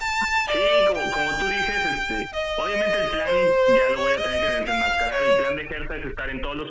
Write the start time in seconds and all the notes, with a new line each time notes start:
0.00 A5
0.47 D5
0.95 G5
2.32 D#5
3.26 C5
3.96 C#5
4.17 D#5
4.66 F5
5.11 C#5